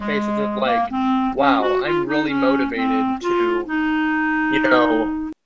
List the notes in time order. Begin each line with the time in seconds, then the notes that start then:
0.00 G#3
0.65 A#3
0.89 C4
1.37 C#4
1.60 F#4
1.84 F4
2.06 D#4
2.26 C#4
2.74 C4
3.20 F4
3.65 D#4